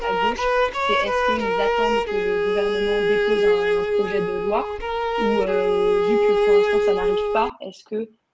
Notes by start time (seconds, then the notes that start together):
0.00 A#4
0.37 B4
0.73 C#5
1.05 B4
1.38 A#4
2.06 G#4
4.80 A#4
5.46 G#4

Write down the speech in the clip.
à gauche, c'est est-ce qu'ils attendent que le gouvernement dépose un, projet de loi ou vu que pour l'instant ça n'arrive pas, est-ce que